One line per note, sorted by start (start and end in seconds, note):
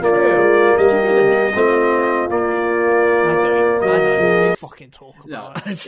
0.00 1.52 A#3
0.00 0.36 A#3
0.00 0.76 F4
0.00 0.77 D5
0.36 0.74 G#3
0.76 1.54 G3
0.76 1.52 G4
0.76 2.29 D#5
1.53 2.29 A3
1.53 2.29 C4
1.53 3.80 F4
2.29 3.81 A#3
2.29 4.55 A#3
2.29 3.81 D5
3.80 4.17 F#3
3.80 4.18 F#4
3.80 4.55 D#5
4.17 4.55 F3
4.17 4.55 G#4